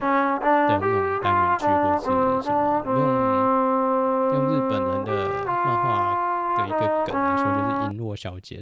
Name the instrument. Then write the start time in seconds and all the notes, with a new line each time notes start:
trombone
0.00 C#4
0.41 D4
0.81 G4
1.22 F4
1.61 D4
2.04 C4
2.43 D4
2.84 C4
5.07 G4
5.46 F4
6.69 D#4
7.11 C#4